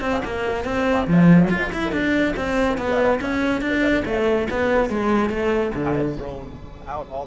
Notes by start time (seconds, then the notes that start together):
0.00 C4
0.25 A#3
0.64 C4
1.07 F3
1.50 F4
1.73 E4
1.91 D4
2.36 C4
2.77 B3
3.20 C#4
3.61 D4
4.05 A3
4.50 B3
4.89 G#3
5.29 A3
5.74 D3